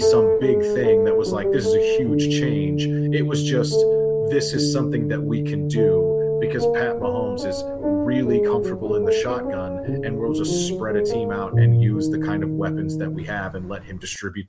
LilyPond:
\new Staff \with { instrumentName = "tuba" } { \time 4/4 \tempo 4 = 146 a4 gis4 a4 fis8 g8 | a4 d2.~ | d4 a2 d4~ | d2 a2 |
ais4 b4 cis'4 d'4 | gis4 fis8 gis8 a8 b8 cis'4 | cis4 dis8 f8 fis8 gis8 ais4 | ais,4 dis2. | }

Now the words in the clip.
some big thing that was like this is a huge change. It was just this is something that we can do because Pat Mahomes is really comfortable in the shotgun and we'll just spread a team out and use the kind of weapons that we have and let him distribute